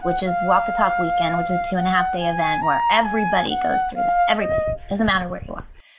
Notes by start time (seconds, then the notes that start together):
0.00 F#5
0.25 F5
1.74 F#5
2.18 G#5
2.61 A#5
3.03 G#5
3.48 F#5
3.94 F5
4.36 D#5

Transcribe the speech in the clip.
which is Walk the Talk Weekend, which is two and a half day event where everybody goes through that. Everybody. Doesn't matter where you are.